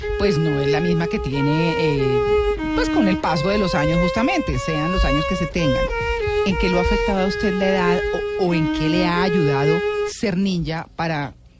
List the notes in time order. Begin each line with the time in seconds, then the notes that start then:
0.01 G#4
1.32 A#4
1.97 G#4
2.58 D#4
3.24 C5
4.53 C#5
5.57 C5
5.88 A#4
6.20 G#4
6.50 A#4
7.16 G#4
8.49 D#4
9.14 G#4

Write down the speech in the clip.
pues no es la misma que tiene, eh, pues con el paso de los años justamente, sean los años que se tengan. ¿En qué lo ha afectado a usted la edad o, en qué le ha ayudado ser ninja para